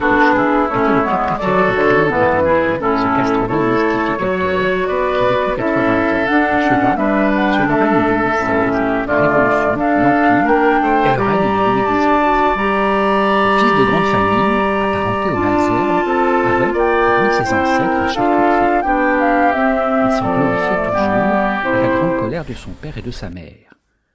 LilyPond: <<
  \new Staff \with { instrumentName = "flute" } { \time 4/4 \tempo 4 = 86 a'8 gis'8 cis''4 d''8 cis''8 b'4 | a'4 cis''2 d''4 | e''4 fis''4 e''8 fis''16 g''16 e''4~ | e''4 d''4 f''4 g''4 |
ais''4 a''4 ais''2~ | ais''2 a''2 | g''2 f''4 g''8 f''8 | e''4 d''2 c''4 | }
  \new Staff \with { instrumentName = "oboe" } { \time 4/4 fis'8 e'4. a'4. gis'8 | e'4 a'4 cis''4 b'4 | a'2 b'4 a'4~ | a'8 g'8 f'4 a'4 ais'8 c''8 |
d''1~ | d''2. a'4 | d''4 c''8 ais'8 a'4 g'4~ | g'4 a'4 g'2 | }
  \new Staff \with { instrumentName = "clarinet" } { \time 4/4 d'4 cis'8 b8 fis'4 b8 e'8 | cis'4 e'4 fis'2 | e'4 d'8 cis'8 d'2 | cis'4 a4 d'2 |
g'4. fis'8 g'2~ | g'2 f'2~ | f'4 e'4 f'4 d'4 | c'4. b16 a16 b4 e'4 | }
  \new Staff \with { instrumentName = "bassoon" } { \time 4/4 b4 a8 gis8 fis8 d8 e4 | a,4 a4 fis4 b4 | cis'4 d'4 g4 a4 | a,4 d4 d'4 ais8 a8 |
g4 d'4 g2~ | g2 d'4 c'4 | ais4 c'4 d'4 b4 | c'4 f4 g4 c4 | }
>>